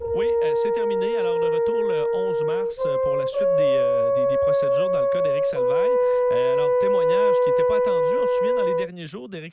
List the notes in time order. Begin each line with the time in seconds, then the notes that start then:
0.00 A#4
2.77 C5
3.33 C#5
5.55 B4